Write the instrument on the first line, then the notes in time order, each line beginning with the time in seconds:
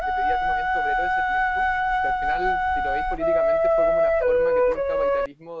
flute
0.00 F#5
3.18 E5
4.21 B4
4.75 C#5